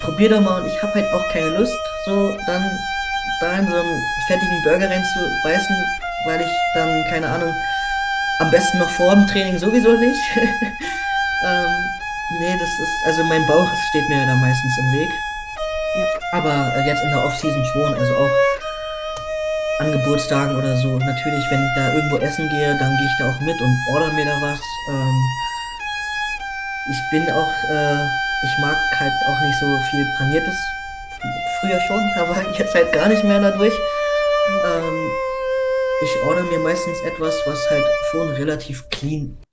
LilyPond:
\new Staff \with { instrumentName = "violin" } { \time 4/4 \tempo 4 = 50 dis''2 g''4 gis''4 | g''4 f''4 g''2 | gis''4 g''4 gis''2~ | gis''4 dis''8 f''4 dis''8 cis''8 dis''8~ |
dis''4. f''4 g''4 gis''8~ | gis''8 ais''4 gis''8 g''2~ | g''2 f''4 dis''4 | d''4 c''2 d''4 | }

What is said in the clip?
probier doch mal und ich habe halt auch keine Lust, so dann da in so einen fettigen Burger reinzubeißen, weil ich dann, keine Ahnung, am besten noch vor dem Training sowieso nicht. ähm, nee, das ist, also mein Bauch steht mir da meistens im Weg. Ja. Aber jetzt in der Off-Season schon, also auch an Geburtstagen oder so. Natürlich, wenn ich da irgendwo essen gehe, dann gehe ich da auch mit und order mir da was. Ähm, ich bin auch, äh, ich mag halt auch nicht so viel Paniertes. Früher schon, aber jetzt halt gar nicht mehr dadurch. Ja. Ähm, ich order mir meistens etwas, was halt schon relativ clean